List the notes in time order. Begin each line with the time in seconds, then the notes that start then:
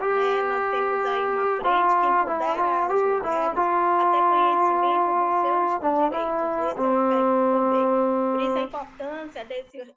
0.00 G4
1.63 F4
2.26 E4
2.57 F4
2.89 G4
3.23 E4
3.55 F4
5.81 D4
6.11 E4
6.77 C4